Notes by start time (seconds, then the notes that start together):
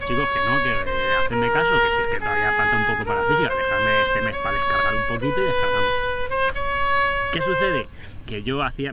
0.00 C#5
0.85 C5
1.31 A#4
2.20 G#4
3.05 A#4
3.48 C5
4.32 C#5
5.21 B4
6.30 C5
6.54 C#5
7.39 C5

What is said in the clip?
chicos, que no, que eh, hacedme caso, que si es que todavía falta un poco para la física, dejadme este mes para descargar un poquito y descargamos. ¿Qué sucede? Que yo hacía,